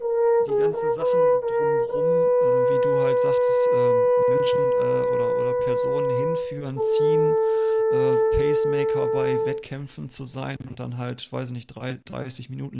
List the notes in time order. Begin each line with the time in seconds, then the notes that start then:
0.00 A#4
0.48 G#4
0.73 A#4
0.98 B4
1.42 A#4
1.89 B4
6.76 A4